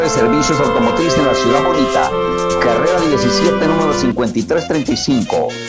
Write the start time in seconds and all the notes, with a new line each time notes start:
0.00 A3 A4 C5 F5
0.55 B3
1.03 C4 G4 E5
2.07 F3 A4 D5
3.08 G3 G4 B4
3.61 F4